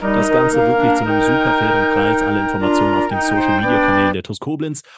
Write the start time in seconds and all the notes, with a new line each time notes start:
0.00 G3 D#4 A#4 D#5
0.28 D#3
0.50 A#3 F5
0.75 D4
1.02 D#3 D#4 G5
2.58 D4 F4 A#5
3.09 D#4 G5
3.35 C5
3.61 B3 D4 D5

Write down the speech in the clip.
Das Ganze wirklich zu einem super fairen Preis. Alle Informationen auf den Social Media Kanälen der TUS Koblenz.